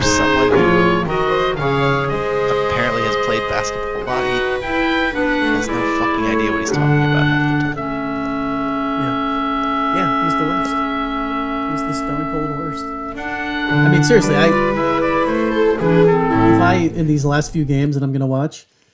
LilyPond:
<<
  \new Staff \with { instrumentName = "oboe" } { \time 4/4 \tempo 4 = 114 c''4 cis''4 dis''4 f''4 | dis''2.~ dis''8. fis''16~ | fis''8. g''4 fis''4 d''4 cis''16~ | cis''8. fis''2 e''4~ e''16~ |
e''1~ | e''1~ | e''4 fis''2 d''4 | e''8 d''8 c''4 b'8 a'4. | }
  \new Staff \with { instrumentName = "viola" } { \time 4/4 gis'2 ais'8 c''8 cis''4 | c''2.~ c''8. b'16~ | b'2.~ b'8. a'16~ | a'1~ |
a'1~ | a'1~ | a'2. b'4~ | b'4. a'8 gis'4 e'4 | }
  \new Staff \with { instrumentName = "clarinet" } { \time 4/4 dis'4 f'4 fis'4 gis'4~ | gis'2.~ gis'8. fis'16~ | fis'8. e'4 d'4 e'4~ e'16~ | e'8. d'2 cis'4~ cis'16~ |
cis'1~ | cis'1~ | cis'4 d'2~ d'8 f'8 | e'2 d'8 c'4. | }
  \new Staff \with { instrumentName = "double bass" } { \time 4/4 gis4 f4 dis4 cis4 | gis2.~ gis8. dis'16~ | dis'8. e'4 b8 a8 gis4 a16~ | a8. d2 a4~ a16~ |
a1~ | a1~ | a4 d'4 d4 g4 | gis4 a4 e4 a,4 | }
>>